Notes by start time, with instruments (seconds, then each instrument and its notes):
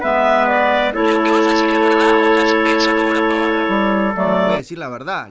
0.00 bassoon G#3, clarinet B3 E5, trumpet B4
0.47 clarinet D5
0.92 bassoon A3, clarinet E4 C#5, trumpet A4
3.68 bassoon G3
4.13 bassoon F#3, clarinet A3 D5